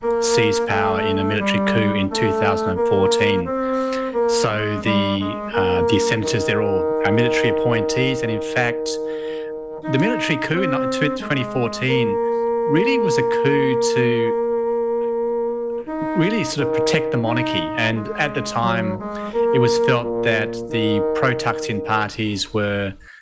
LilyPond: \new Staff \with { instrumentName = "bassoon" } { \time 4/4 \tempo 4 = 87 ais4 a4 g4 a4 | ais4 c'4 ais8 gis8 g8 gis8 | ais4 dis2.~ | dis2~ dis16 dis'4 c'8.~ |
c'16 gis4 ais2~ ais8.~ | ais2. dis'4 | dis4 dis'4 gis4 fis8 gis8 | ais4 ais,4 dis2 | }